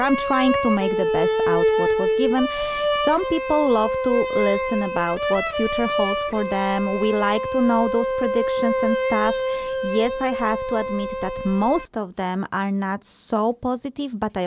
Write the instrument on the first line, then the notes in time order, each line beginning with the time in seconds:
violin
0.00 C#5
0.79 A4
2.36 D5
3.18 C5
5.16 D5
5.34 E5
5.52 D5
6.33 C5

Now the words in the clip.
I'm trying to make the best out what was given. Some people love to listen about what future holds for them. We like to know those predictions and stuff. Yes, I have to admit that most of them are not so positive, but I